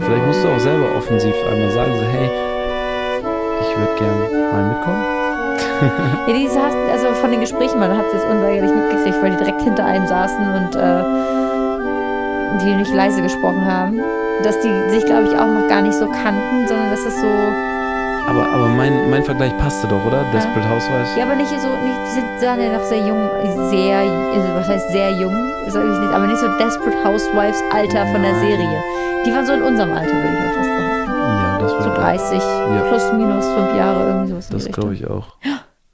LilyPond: <<
  \new Staff \with { instrumentName = "clarinet" } { \time 4/4 \tempo 4 = 56 b'4 cis''4 d''4 e''4 | fis''2 d''4 e''4 | fis''4 g''4 e''4 g''4 | a''4 g''4 fis''4 g''4 |
a''2 g''2~ | g''4 d''4 e''2 | f''4 g''4 a''4 g''4 | a''4 g''8 f''8 e''8 f''8 e''4 | }
  \new Staff \with { instrumentName = "viola" } { \time 4/4 fis'4 cis''4. b'8 a'4~ | a'8 b'8 cis''4 b'4 a'4~ | a'4 g'2.~ | g'4 a'2 b'4 |
e''4 d''8 a'8 b'2~ | b'2 c''4 e''4 | d''4 c''2. | f''8 e''8 d''8 c''8 b'4 c''4 | }
  \new Staff \with { instrumentName = "saxophone" } { \time 4/4 d'4 fis'2 e'4 | d'4 cis'4 fis'4 e'4 | d'2 c'4 d'4 | c'8 d'8 e'4 d'4. g'8~ |
g'4 fis'4 d'2~ | d'4 g'2 a'4~ | a'4 g'4 f'4. g'8 | a'4 d'4 g'2 | }
  \new Staff \with { instrumentName = "tuba" } { \time 4/4 b4 ais4 b4 cis'4 | d'4 ais4 b4 cis'4 | d'4 b4 c'4 b4 | c'4 cis'4 d'4 b4 |
c'4 d'4 g2~ | g2 c'4 cis'4 | d'4 e'4 f'4. e'8 | d'8 c'8 b8 a8 g4 c'4 | }
>>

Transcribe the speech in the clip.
Vielleicht worden. musst du auch selber offensiv einmal sagen, so, hey, ich würde gern mal mitkommen. Ja, die saßen, also von den Gesprächen, man hat es jetzt unweigerlich mitgekriegt, weil die direkt hinter einem saßen und äh, die nicht leise gesprochen haben. Dass die sich, glaube ich, auch noch gar nicht so kannten, sondern dass das so. Aber, aber mein, mein Vergleich passte doch, oder? Desperate Housewives. Ja, aber nicht so, nicht, die sind sahen ja noch sehr jung, sehr, also was heißt sehr jung, nicht, aber nicht so Desperate Housewives Alter von der. Serie. Die waren so in unserem Alter, würde ich aber fast behaupten. Ja, das So würde ich 30, Ja. plus, minus fünf Jahre, irgendwie sowas auch. Das glaube ich auch.